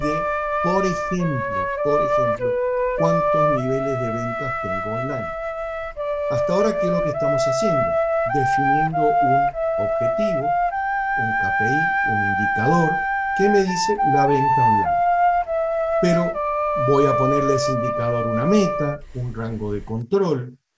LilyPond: \new Staff \with { instrumentName = "flute" } { \time 4/4 \tempo 4 = 101 d''2 cis''4 d''4 | b'4 d''4 e''2~ | e''2 d''2 | e''2 g''4 f''4 |
e''4. f''8 g''2~ | g''2. a''8 g''8 | a''4 f''4 e''4. d''8~ | d''1 | }